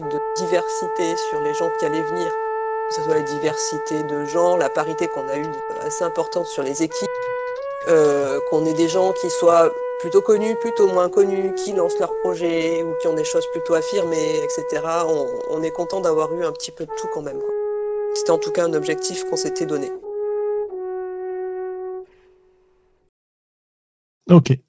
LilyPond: \new Staff \with { instrumentName = "horn" } { \time 4/4 \tempo 4 = 87 a'1~ | a'1~ | a'2 b'4 cis''4 | b'2. ais'4 |
fis'4 gis'8 a'8 b'2~ | b'1~ | b'8 a'8 gis'2 fis'4~ | fis'4 gis'4 fis'2 | }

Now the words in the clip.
de diversité sur les gens qui allaient venir, que ce soit la diversité de genre, la parité qu'on a eue assez importante sur les équipes, euh, qu'on ait des gens qui soient plutôt connus, plutôt moins connus, qui lancent leurs projets ou qui ont des choses plutôt affirmées, etc. On, est content d'avoir eu un petit peu de tout quand même. C'était en tout cas un objectif qu'on s'était donné. Ok.